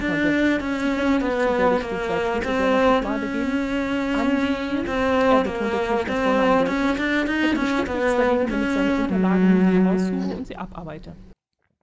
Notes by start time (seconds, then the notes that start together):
0.00 D4
0.60 C#4
1.20 B3
1.81 A#3
2.44 C4
3.02 C#4
4.86 C4
5.45 A#3
6.08 C4
6.66 C#4
6.98 D4
7.26 D#4
7.56 C#4
7.86 B3
8.50 C#4
9.09 F#3